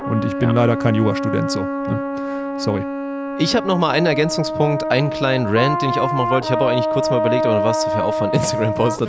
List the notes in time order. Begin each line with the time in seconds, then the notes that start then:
0.00 C#4
3.85 D#4
5.55 F4
6.41 D#4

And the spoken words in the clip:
Und ich bin Ja. leider kein Jurastudent so. Ne? Sorry. Ich habe noch mal einen Ergänzungspunkt, einen kleinen Rant, den ich aufmachen wollte. Ich habe auch eigentlich kurz mal überlegt, aber dann war es zu viel Aufwand, Instagram-Poster